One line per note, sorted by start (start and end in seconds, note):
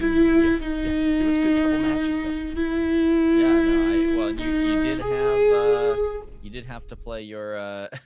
0.00 0.61 E4
0.61 2.55 D#4
2.55 4.37 E4
4.38 4.99 D#4
5.00 6.21 G#4